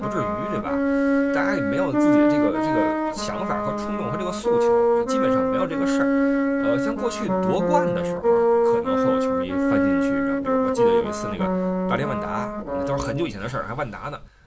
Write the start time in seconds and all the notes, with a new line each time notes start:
0.00 G#3
0.63 C#4
1.91 D4
2.52 D#4
3.16 G#3
4.42 A#3
5.05 C4
5.68 C#4
6.95 G#3
7.26 F#3
7.56 F3
8.22 A#3
8.83 C4
9.47 C#4
10.44 C4
10.75 A#3
11.02 G#3
11.38 F#3
11.99 G#3
12.65 C#3